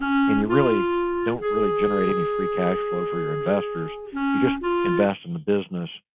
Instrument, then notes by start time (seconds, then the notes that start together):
clarinet
0.00 C#4
0.47 F4
1.38 G#4
4.12 C#4
4.60 F4